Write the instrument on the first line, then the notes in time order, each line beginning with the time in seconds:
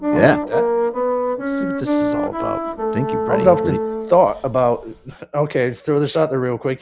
bassoon
0.00 D4
0.50 A#3
0.92 B3
1.37 C#4
1.84 D4
2.32 E4
2.77 A3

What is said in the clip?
I yeah. like. Let's see what this is all about. Thank you, I've often thought about. Okay, let's throw this out there real quick.